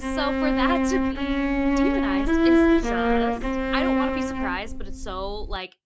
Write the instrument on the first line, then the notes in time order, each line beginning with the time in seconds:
viola
0.00 C4
1.16 C#4
2.26 E4
2.83 A#3
3.42 C4